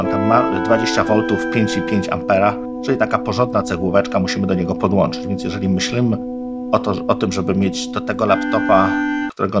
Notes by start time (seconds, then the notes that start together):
0.00 C4 E4 A4 E5
0.51 F#5
1.03 B3 B4 G5
2.06 D#4 F#5
8.26 D4 G5